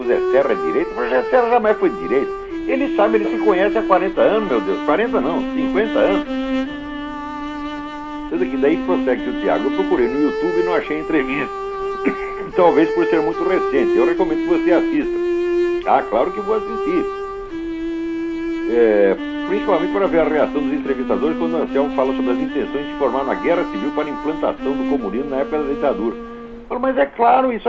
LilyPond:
\new Staff \with { instrumentName = "viola" } { \time 4/4 \tempo 4 = 72 fis'8 g'8 a'4 g'4 e'4~ | e'4 d'4 c'4 d'8 c'8 | d'2 c'4 d'4 | a'4 g'2 a'4 |
g'8 f'8 e'4 f'4 g'4~ | g'4 e'2 d'4 | c'4 b4 c'4 d'4~ | d'4. c'8 ais2 | }